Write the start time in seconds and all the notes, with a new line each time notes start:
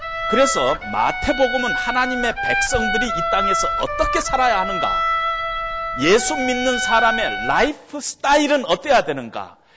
0.00 E5
0.80 F#5
2.35 G5
2.69 F#5
3.07 E5
3.86 D5
4.24 E5
6.16 F#5